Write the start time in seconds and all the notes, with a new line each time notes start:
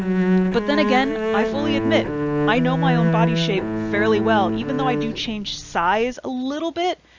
0.00 F#3
0.54 G#3
1.03 A3
1.52 A2
2.07 D3
2.54 E3
3.60 A2
4.60 D3